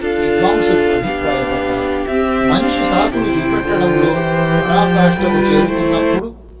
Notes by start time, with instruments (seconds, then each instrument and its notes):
0.00 cello D4, viola F4, violin A4 F5
1.01 cello B3, viola D4, violin G4
2.06 cello C4, viola C4, violin E5
2.59 viola D4, violin F5
3.10 cello C3, viola E4, violin C5 G5
3.62 cello D3, viola F4
4.12 cello E3, viola G4
4.64 cello F3
5.17 cello G3, viola F4, violin B4
5.67 cello A3, viola E4, violin C5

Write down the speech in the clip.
విద్వాంసులు అభిప్రాయపడ్డారు. మనిషి సాకులు చూపెట్టడంలో పరాకాష్ఠకు చేరుకున్నప్పుడు